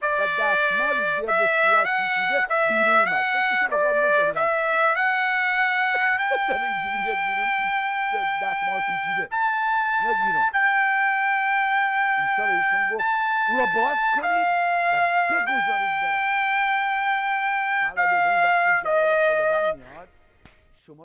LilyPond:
\new Staff \with { instrumentName = "trumpet" } { \time 4/4 \tempo 4 = 97 d''2 e''4 fis''4 | e''4 fis''4 d''4 e''4 | fis''2 g''2~ | g''2. a''4~ |
a''4 g''2.~ | g''4 a''2 f''4~ | f''4 g''2.~ | g''4 f''4. dis''4. | }